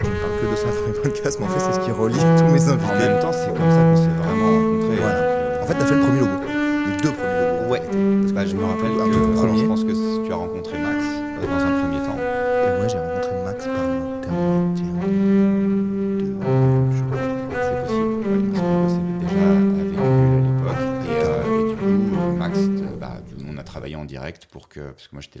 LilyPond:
\new Staff \with { instrumentName = "double bass" } { \time 4/4 \tempo 4 = 84 gis2 fis4 e4 | b4 e4 a4 b4 | cis'4 d'4 b4 g4 | a2. d'4 |
cis'4 b2 c'4 | f4 g2 c4 | c'8 b8 a8 g8 f4 g4 | c4 c'8 ais8 a8 g8 f8 g8 | }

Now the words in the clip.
Je ne parle que de ça dans mes podcasts, mais en fait, c'est ce qui relie tous mes invités. En même temps, c'est comme ça qu'on s'est vraiment rencontrés. Voilà. donc, euh, En fait, tu as fait le premier logo. Les deux premiers logos, en Ouais. Parce bah, qu'il y je en me rappelle tout- que alors, je pense que tu as rencontré Max euh, dans un premier temps. Et ouais, j'ai rencontré Max par l'intermédiaire de, de Ulule, je crois. C'est possible, ouais, parce qu'on bossait déjà avec Ulule à l'époque. Ouais, et, euh, et du coup, euh. Max, euh, bah, du, on a travaillé en direct pour que, parce que moi j'étais